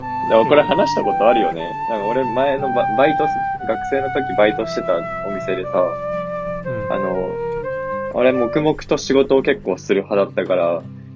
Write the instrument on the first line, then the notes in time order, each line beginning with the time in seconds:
flute
0.00 A5
0.52 A#5
1.03 G5
1.58 A5
2.58 G5
3.57 F#5
4.59 E5
5.61 D5
6.64 C5
7.13 A#4
7.62 C5
8.16 D5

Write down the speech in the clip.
でもこれ話したことあるよね。なんか俺前のババイト、学生の時バイトしてたお店でさ、うんあの、俺黙々と仕事を結構する派だったから、